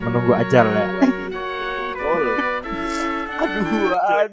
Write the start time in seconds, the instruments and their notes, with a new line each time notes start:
0.00 cello F#3, viola F#4, trumpet A#4, oboe C#5
1.30 cello A#3, trumpet C#5, oboe F#5
1.94 cello B3, trumpet B4, oboe D5
2.62 cello C#4, viola E4, trumpet A4, oboe E5
3.27 cello D4, viola D4, oboe F#5
3.63 viola E4, oboe G5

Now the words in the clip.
menunggu ajal ya. Waduh, Paul. Aduh, aduh.